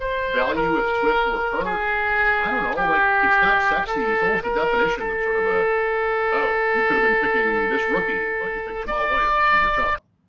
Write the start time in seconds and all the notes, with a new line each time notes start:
0.00 C5
0.55 A#4
1.65 G#4
2.76 G4
3.86 A4
4.42 A#4
4.98 A4
8.86 D5